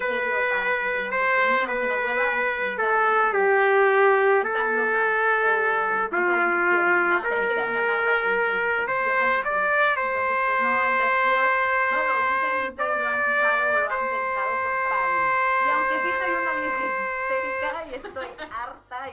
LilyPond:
\new Staff \with { instrumentName = "trumpet" } { \time 4/4 \tempo 4 = 108 b'2 c''4 b'4~ | b'4 a'4 g'2 | a'2. f'4~ | f'4 ais'2. |
c''4 d''4 c''2~ | c''2. d''4~ | d''4 c''2.~ | c''1 | }